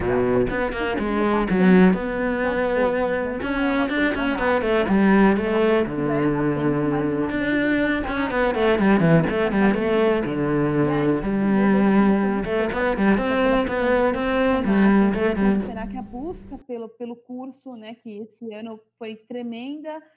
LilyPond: \new Staff \with { instrumentName = "cello" } { \time 4/4 \tempo 4 = 123 b,4 b8 ais8 gis4 fis4 | b2. cis'4 | d'8 cis'8 b8 a8 g4 a4 | d2. d'4~ |
d'8 cis'8 b8 a8 g8 e8 a8 g8 | a4 d2 g4~ | g4. a8 b8 g8 c'4 | b4 c'4 g4 a8 g8 | }